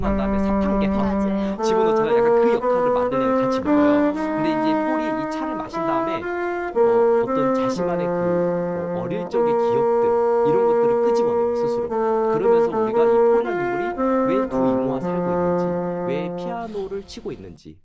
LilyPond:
\new Staff \with { instrumentName = "bassoon" } { \time 4/4 \tempo 4 = 116 g2. a4 | ais4 b4 c'4 d'4 | dis'2. e'4 | f'4 ais4 c'4 f4~ |
f2 ais2~ | ais2. a4 | ais8 a8 ais4 f'4 c'4 | c4 f2. | }